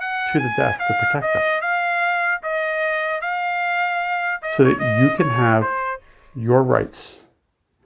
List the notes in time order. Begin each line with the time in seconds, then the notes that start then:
0.00 F#5
0.38 G#5
0.79 F5
1.21 D#5
1.61 F5
2.43 D#5
3.21 F5
4.42 D#5
4.63 C#5
4.78 D#5
5.18 C#5
5.61 C5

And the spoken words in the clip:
to the death to protect them so that you can have your rights.